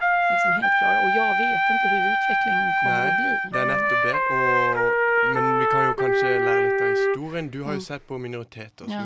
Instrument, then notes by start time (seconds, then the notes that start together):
trumpet
0.00 F5
0.61 G5
3.52 D5
4.13 C5
4.76 A#4
5.34 A4
5.98 G4